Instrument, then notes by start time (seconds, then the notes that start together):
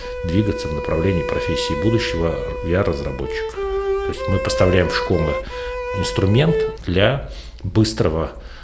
violin
0.00 B4
3.21 A4
3.55 G4
4.16 C5
4.79 B4
5.11 C5
5.49 B4
6.44 A4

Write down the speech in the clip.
двигаться в направлении профессии будущего VR-разработчика. То есть мы поставляем в школы инструмент для быстрого